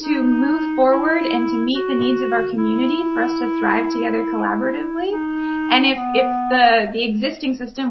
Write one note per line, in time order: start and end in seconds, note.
0.00 0.85 D#4
0.88 1.71 E4
1.71 2.54 F#4
2.54 5.07 E4
5.09 5.92 D#4
5.92 6.76 B3